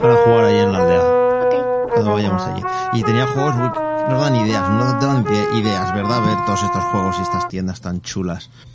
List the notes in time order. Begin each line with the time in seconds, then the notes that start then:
0.00 A#3
0.76 B3
1.88 A#3
2.04 G#3
2.25 F#3
2.61 F#4
3.02 G#4
3.36 F#4
3.56 E4
3.73 D#4
4.50 C#4
5.24 G#4
5.62 F#4
6.00 F4